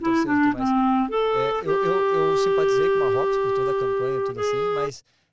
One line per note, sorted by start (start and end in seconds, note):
0.00 0.26 E4
0.26 0.53 D4
0.56 1.08 C4
1.08 1.63 A4
1.65 4.34 G4
4.34 4.89 G#4